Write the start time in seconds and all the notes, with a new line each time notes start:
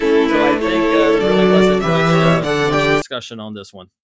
0.00 A3 C#4 E4 A4
0.28 D4 B4
0.60 E4 A4 C#5
1.20 F#3 F#4 D5
1.80 E3 G4 B4 E5
2.12 C#5
2.42 D3 A4 D5 F#5
2.71 G4 G5